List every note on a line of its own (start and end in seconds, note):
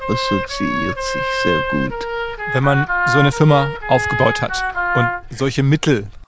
0.00 0.47 C5
0.49 0.95 C#5
0.95 1.90 C5
1.90 2.37 A#4
2.38 2.61 G#4
2.62 2.86 F#4
2.87 3.31 F4
3.31 3.78 A#4
3.81 4.48 G#4
4.48 4.72 F#4
4.74 5.21 F4